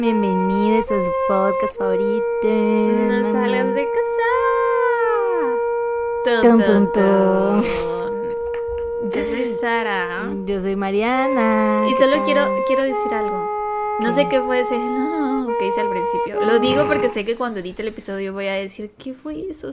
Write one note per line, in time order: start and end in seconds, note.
0.00 0.86 A#4
0.86 1.72 C5
1.74 11.12 A#4
11.12 12.84 C5
12.86 15.43 G#4
15.44 16.29 A#4
16.30 17.16 G#4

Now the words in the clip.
Bienvenidos a su podcast favorito. No salgas de casa. Tun, Tun, tun. Yo soy Sara. Yo soy Mariana. Y ¿qué solo tal? quiero, quiero decir algo. No sé qué fue ese hello que hice al principio. Lo digo porque sé que cuando edite el episodio voy a decir, ¿qué fue eso,